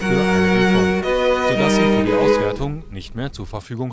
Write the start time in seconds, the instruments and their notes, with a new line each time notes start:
0.00 cello F#3, viola F#4, violin A#4 F#5
1.02 cello B3, violin B4 D#5
1.54 cello G3, viola D#4, violin A#4
2.04 cello G#3, violin G#4 B4